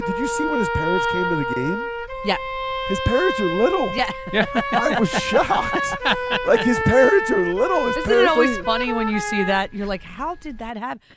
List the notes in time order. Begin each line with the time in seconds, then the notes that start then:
0.00 A#4
2.08 C5
4.43 C#5
4.95 C5
5.48 C#5
6.00 B4
6.51 A4
7.56 B4
8.10 C#5
8.63 B4
8.86 A4
9.11 G#4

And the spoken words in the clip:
Did you see when his parents came to the game? yeah. His parents are little. Yeah. Yeah. I was shocked. like his parents are little. His Isn't it always don't funny when you see that? You're like, how did that happen?